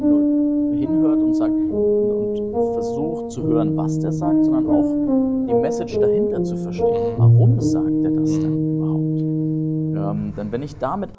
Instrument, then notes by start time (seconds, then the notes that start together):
tuba
0.00 D4
0.83 D#4
1.71 G#3
2.53 A#3
3.39 D#3
4.22 D#4
4.67 D4
5.06 C4
5.47 A#3
5.92 G#3
6.34 F3
6.78 A#3
7.16 A#2
7.61 D#3